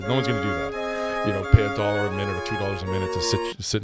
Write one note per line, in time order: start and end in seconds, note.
0.00 0.71 C#4
0.00 2.84 G#4
0.00 0.71 C#5
0.00 0.71 F5
0.71 1.42 C4
0.71 1.42 D#5
0.71 1.42 G#5
1.42 1.77 C#4
1.42 3.52 C#5
1.42 1.78 F5
1.77 2.12 D#4
1.77 2.10 F#5
2.10 2.83 F4
2.10 2.81 G#5
2.84 3.52 A#3
2.84 3.18 F#4
2.84 3.52 A#5
3.18 3.52 F4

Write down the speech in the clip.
No one's going to do that. You know pay a dollar a minute or two dollars a minute to sit sit